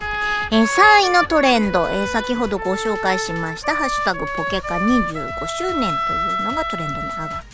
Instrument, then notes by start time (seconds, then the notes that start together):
oboe
0.00 G#4
0.51 C#5
1.02 D5
1.29 C#5
1.53 B4
2.57 A4
3.62 D5
4.12 C#5
4.62 D5
5.14 E5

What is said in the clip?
えー、3位のトレンド、えー、先ほどご紹介しました「ハッシュタグポケカ25周年」というのがトレンドに上がって